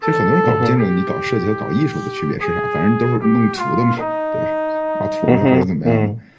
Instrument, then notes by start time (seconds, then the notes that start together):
trombone
0.01 A4
0.77 G4
2.40 G#4
3.20 G4
3.58 F4
3.99 D#4